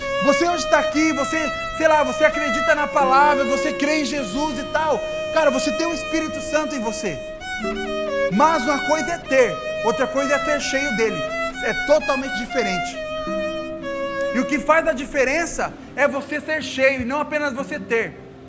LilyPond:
\new Staff \with { instrumentName = "violin" } { \time 4/4 \tempo 4 = 130 cis''4 dis''4 e''2 | dis''4 e''4 cis''2~ | cis''4 dis''2.~ | dis''1 |
fis''8 e''16 fis''16 dis''8 cis''8 fis''2 | dis''2 e''4 fis''4 | dis''8 e''8 fis''4 gis''8 fis''8 f''4 | dis''2 cis''2 | }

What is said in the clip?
você hoje está aqui, você, sei lá, você acredita na palavra, você crê em Jesus e tal. Cara, você tem o Espírito Santo em você. Mas uma coisa é ter, outra coisa é ser cheio dele. É totalmente diferente. E o que faz a diferença é você ser cheio e não apenas você ter.